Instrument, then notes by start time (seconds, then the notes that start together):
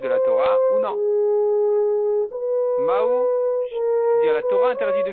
horn
0.00 C5
0.87 G#4
2.30 B4
3.71 A#4
4.41 B4
4.74 C#5